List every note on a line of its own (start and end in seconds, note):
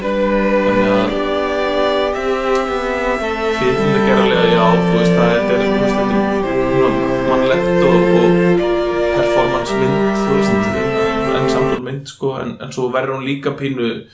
0.00 1.08 G3
0.00 2.15 D4
0.00 1.07 B4
1.07 2.15 B3
1.07 3.22 G4
1.07 2.13 D5
2.13 5.36 C4
2.13 2.68 C4
2.13 4.28 E5
2.68 3.19 B3
3.19 3.73 A3
3.19 5.36 A4
3.77 4.31 G3
4.31 5.36 F3
4.31 6.42 D5
5.36 6.43 G3
5.36 6.43 B3
5.36 7.51 G4
6.42 7.51 C3
6.42 7.51 E4
6.42 8.56 C5
7.51 8.58 F3
7.51 9.64 F4
7.51 8.58 A4
8.57 9.67 A#3
8.57 10.75 A#4
8.57 9.64 D5
9.64 10.73 G3
9.64 10.70 G4
9.64 11.79 E5
10.70 11.79 A3
10.70 11.77 C4
10.70 11.25 A4
11.25 11.79 G4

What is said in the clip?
Þannig að kvikmynda gerðarlega já þú veist það er, veist, þetta er mannlegt og, og performance mynd þú veist mm ensemble mynd sko en, en svo verður hún líka pínu